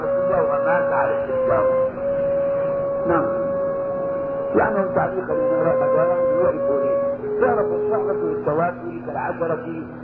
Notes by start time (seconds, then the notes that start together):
0.00 C#5
1.27 C5
1.94 C#5
5.27 C5
6.53 C#5
7.19 G#4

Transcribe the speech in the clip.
رسول الله ومات على الإسلام. نعم. يعني تعليقا من نوع الكونين تعرف الصحبة بالتواتر كالعشرة